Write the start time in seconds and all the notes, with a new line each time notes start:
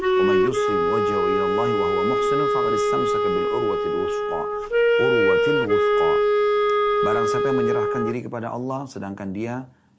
0.00 F#4
0.51 G#4
4.70 A#4
5.66 G#4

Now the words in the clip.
وَمَنْ يُسْرِمْ وَجَهُ إِلَى اللَّهِ وَهُوَ مُحْسِنٌ فَقَدْ اسْتَمْسَكَ بِالْعُرْوَةِ الْوُثْقَى urwatil wuthqa. Barang siapa yang menyerahkan diri kepada Allah sedangkan dia